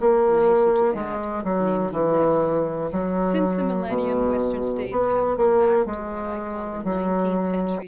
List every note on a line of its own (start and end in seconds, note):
0.00 0.94 A#3
0.94 1.43 G#3
1.44 1.91 F#3
1.91 2.90 E3
2.92 3.87 F#3
3.87 4.85 B2
4.91 5.37 B3
5.37 5.85 A#3
5.85 6.84 G#3
6.84 7.82 F#3